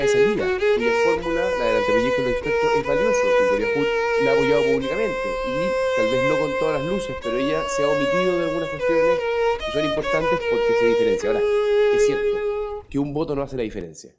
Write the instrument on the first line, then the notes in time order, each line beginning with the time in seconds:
violin
0.00 G#4
0.39 F#4
0.59 G#4
0.78 A#4
1.22 B4
2.43 A#4
2.83 B4
3.59 A#4
4.81 C5
7.21 C#5
8.79 B4
9.19 A#4
9.59 D#5
10.03 C#5
10.20 B4
10.39 A#4
11.21 G#4